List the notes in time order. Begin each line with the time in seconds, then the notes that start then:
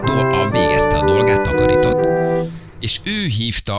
0.00 C3 E4 G4 C5
0.51 F#3 D4 A4 D5
1.00 G3 G4 B4
1.48 D#3 B3 F#4
1.97 E3 E4 G4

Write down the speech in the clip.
ott a végezte a dolgát, takarított, és ő hívta